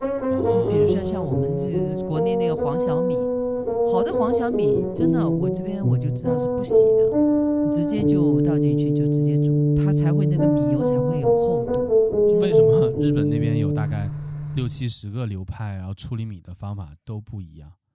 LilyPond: \new Staff \with { instrumentName = "tuba" } { \time 4/4 \tempo 4 = 139 cis'8 c'8 ais8 gis8 fis4 cis4 | fis4 ais4 b2~ | b8 ais4 b8 ais8 gis8 fis8 e8~ | e8 fis4 b,4 b4 a8~ |
a8 d'2 d4.~ | d1 | d'4 b4 ais4 b8 a8 | gis4 a4 d2 | }